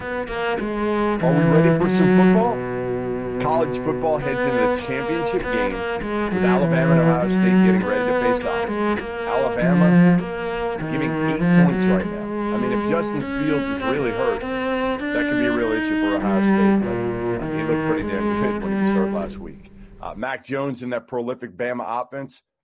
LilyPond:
\new Staff \with { instrumentName = "cello" } { \time 4/4 \tempo 4 = 100 b8 ais8 gis4 e4 fis4 | b,2. b4 | ais4 b8 ais8 gis8 fis8 e4 | fis4 b4 ais8 gis8 ais4 |
f4 ais4 dis4 f8 fis8 | gis2 cis'4 c'16 ais8. | c'4 d'4 dis'4 g4 | ais,4 dis4 gis4 g4 | }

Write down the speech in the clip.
There you go. Sounds good. Are we ready for some football? College football heads into the championship game with Alabama and Ohio State getting ready to face off. Alabama giving eight points right now. I mean, if Justin Fields is really hurt, that could be a real issue for Ohio State, but uh, he looked pretty damn good when he was hurt last week. Uh, Mac Jones in that prolific Bama offense